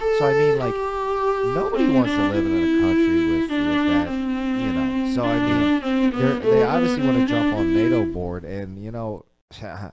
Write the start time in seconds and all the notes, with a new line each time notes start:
0.00 A4
0.60 G4
1.73 C4
2.04 D4
2.32 E4
3.49 D4
4.05 C4
5.23 D4
5.81 C4
6.12 B3
6.42 A3
6.69 B3
6.97 C4
7.27 D4
7.55 E4